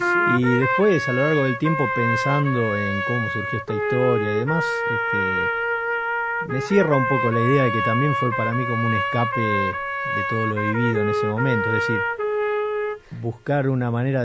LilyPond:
\new Staff \with { instrumentName = "trumpet" } { \time 4/4 \tempo 4 = 148 f'4 ais'8 c''8 cis''2 | c''2 cis''2~ | cis''4 gis'2 ais'4~ | ais'1 |
gis'8 ais'8 c''4 cis''2~ | cis''8 c''8 cis''2 c''4 | cis''2 c''8 ais'8 gis'4 | ais'2 gis'2 | }